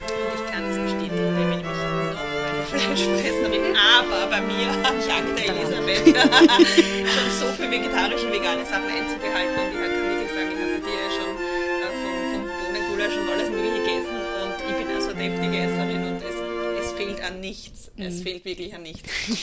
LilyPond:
<<
  \new Staff \with { instrumentName = "violin" } { \time 4/4 \tempo 4 = 111 e''2 d''4 e''4 | f''4 e''8 d''8 c''4 d''4 | e''2 d''2~ | d''4 e''4 f''4 d''4 |
g''4 a''4 f''4 g''8 gis''8 | ais''4 a''4 ais''4 a''4 | ais''4 a''4 g''2 | f''2 d''2 | }
  \new Staff \with { instrumentName = "violin" } { \time 4/4 c''4 b'4 a'8 b'8 cis''4 | d''4 ais'4 a'8 g'8 f'4 | ais'4 a'8 g'8 f'2 | g'2 f'2 |
ais'4 c''4 ais'2 | c''1 | d''4 a'4 d''4 c''8 g'8 | a'2 f'2 | }
  \new Staff \with { instrumentName = "viola" } { \time 4/4 a'4 e'4 f'4 g'4 | a'4 g'8 f'8 e'4 d'4~ | d'4 cis'4 a2 | ais2 c'4 ais8 c'8 |
d'4 dis'4 f'4 dis'8 f'8 | g'4 f'4 c'4 f'4~ | f'2. e'4 | c'2 ais2 | }
  \new Staff \with { instrumentName = "cello" } { \time 4/4 a4 g4 f4 e4 | d4 g4 a4 ais8 a8 | g4 a4 d2 | g2 a4 ais4~ |
ais4 c'4 d'4 dis'4 | e'4 f'4 e'4 f'4 | d'4 c'4 ais4 c'4 | f2 ais2 | }
>>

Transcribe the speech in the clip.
Und ich kann es bestätigen, weil ich bin nämlich noch eine Fleischfresserin, aber bei mir hat dank der Elisabeth schon so viele vegetarische und vegane Sachen Einzug gehalten und ich kann wirklich sagen, ich habe bei dir schon äh, vom, vom Bohnengulasch und alles mögliche gegessen und ich bin also eine deftige Esserin und es es fehlt an nichts. Mhm. Es fehlt wirklich an nichts.